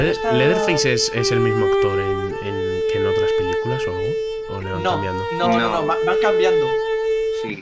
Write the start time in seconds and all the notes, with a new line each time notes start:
0.01 A4
1.15 G4
2.30 A4
4.62 A#4
5.77 A4